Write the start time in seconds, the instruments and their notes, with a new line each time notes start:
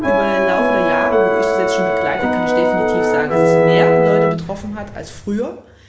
0.00 tuba C#4, trombone E4, horn C#5, trumpet G#5
0.57 tuba B3
1.09 tuba A3, trumpet F#5
2.18 tuba B3, trombone D#4, horn B4
2.75 horn A4
3.26 tuba E3, trombone B3, horn G#4, trumpet E5